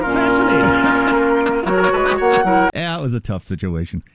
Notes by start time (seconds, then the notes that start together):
0.00 A#2 C#4 F4 A#4
1.09 A#3
1.64 F#3 F#4 A#4 C#5
1.92 G#3 B4
2.16 A#3 C#5 F#5
2.43 F#3 E4 A#4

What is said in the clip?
Fascinating. Yeah, it was a tough situation.